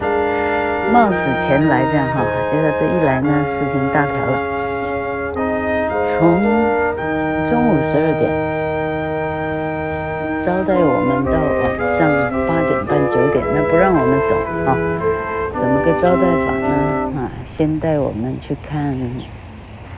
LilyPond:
<<
  \new Staff \with { instrumentName = "trumpet" } { \time 4/4 \tempo 4 = 112 f''2 g''4 ais''4 | gis''2 f''2~ | f''2 dis''4 f''4~ | f''4 g''2.~ |
g''1 | f''4 dis''4 f''4 e''4 | d''4 e''4 c''4 b'4 | c''4 d''4 e''2 | }
  \new Staff \with { instrumentName = "horn" } { \time 4/4 ais'1 | c''2 gis'2~ | gis'2. c''4 | ais'1~ |
ais'1 | b'4 c''4 d''4 c''4 | b'8 a'8 b'4 a'4 gis'4 | a'4 g'2. | }
  \new Staff \with { instrumentName = "trombone" } { \time 4/4 d'2 dis'2~ | dis'2 cis'2~ | cis'2 dis'2 | d'4 dis'2.~ |
dis'1 | f'4 g'4 gis'4 g'4 | gis'8 a'8 e'2.~ | e'4 d'4 c'4 d'4 | }
  \new Staff \with { instrumentName = "tuba" } { \time 4/4 gis4. g8 f4 dis4 | gis2 cis2~ | cis4 cis'4 c'4 gis4 | ais4 dis2.~ |
dis2. dis'4 | d'4 c'4 b4 c'4 | f'4 gis4 a4 e4 | a4 b4 c'2 | }
>>